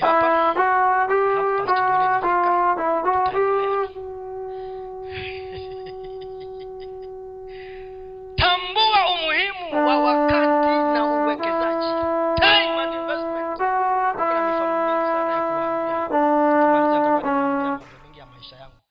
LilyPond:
\new Staff \with { instrumentName = "trombone" } { \time 4/4 \tempo 4 = 108 e'4 fis'4 g'4 fis'4 | f'4 e'8 fis'8 g'4 fis'4~ | fis'1~ | fis'1~ |
fis'4. d'2~ d'8~ | d'8 e'2.~ e'8~ | e'8 fis'4 e'2~ e'8~ | e'4 d'2 cis'4 | }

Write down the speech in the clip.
hapa. Half past ndio ile inafika. Tutaendelea tu. Tambua umuhimu wa wakati na uwekezaji. Time and investment. Niko na mifano mingi sana ya kuwaambia tukimaliza nitakuwa nimewaambia mambo mengi ya maisha yangu.